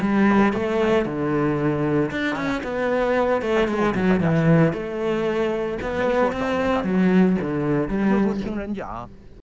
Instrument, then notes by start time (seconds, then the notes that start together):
cello
0.00 G3
0.53 A3
1.05 D3
2.11 D4
2.35 C#4
2.63 B3
3.41 A3
3.67 G#3
3.94 F#3
4.20 E3
4.73 A3
5.81 B3
6.32 C4
6.83 F#3
7.41 D3
7.88 G3